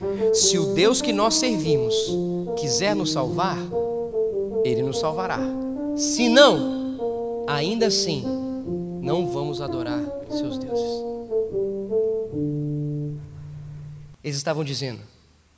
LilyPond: \new Staff \with { instrumentName = "tuba" } { \time 4/4 \tempo 4 = 146 g8 a8 g4 c'8 d'8 dis'4 | a4 f4 ais4 dis4 | f4 ais4 a8 g8 a4 | ais4 c'4 d'4 dis'4 |
c'4 ais2 g4 | c'4 f4 f'4. e'8 | d'8 cis'8 d'8 c'8 ais4. a8 | g4 a4 d2 | }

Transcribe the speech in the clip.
Se o Deus que nós servimos quiser nos salvar, ele nos salvará. Se não, ainda assim, não vamos adorar seus deuses. Eles estavam dizendo: